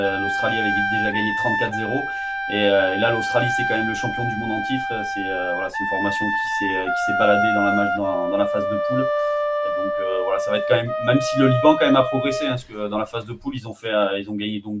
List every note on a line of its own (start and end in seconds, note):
0.00 1.12 G5
1.12 1.69 A5
1.70 5.70 G5
5.72 6.85 A5
6.85 7.99 F5
8.01 10.85 D5
10.85 12.57 D#5